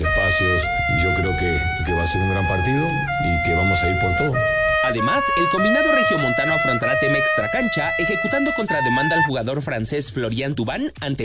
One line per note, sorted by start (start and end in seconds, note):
0.03 0.62 D#5
0.62 1.23 F5
1.23 1.85 F#5
1.86 3.07 G#5
3.07 4.30 F5
4.32 4.94 D#5
4.97 5.57 C#5
5.57 6.18 D#5
6.18 6.80 E5
6.81 7.41 D#5
7.41 8.64 E5
8.67 9.29 A5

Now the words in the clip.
espacios. Yo creo que, que va a ser un gran partido y que vamos a ir por todo. Además, el combinado regiomontano afrontará tema extracancha, ejecutando contrademanda al jugador francés Florian Tubán ante